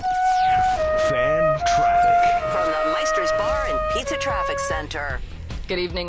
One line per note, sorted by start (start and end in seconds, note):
0.00 0.76 F#5
0.76 1.57 D#5
1.59 2.39 F5
2.39 4.01 D#5
4.03 4.84 C#5